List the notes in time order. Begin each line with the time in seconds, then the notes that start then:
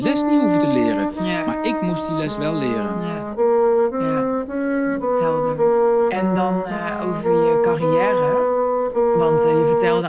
0.00 D4
1.15 D#4
2.25 G#3
3.35 A#3
3.90 C4
4.47 C#4
4.99 B3
5.57 A#3
6.13 F#3
6.68 G#3
7.22 A#3
7.78 B3
8.93 A#3